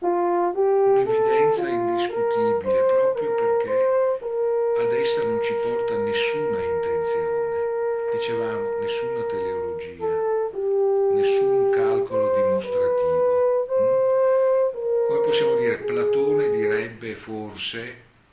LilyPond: \new Staff \with { instrumentName = "horn" } { \time 4/4 \tempo 4 = 114 f'4 g'4 a'4 f'4 | ais'4 c''4 ais'4 c''4 | ais'1~ | ais'1~ |
ais'2. a'4 | g'2. c''4 | b'2 c''2 | ais'2 gis'2 | }